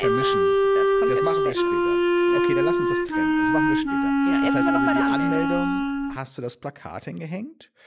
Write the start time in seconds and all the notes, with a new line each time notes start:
0.01 G4
1.53 F4
3.09 D#4
3.83 C#4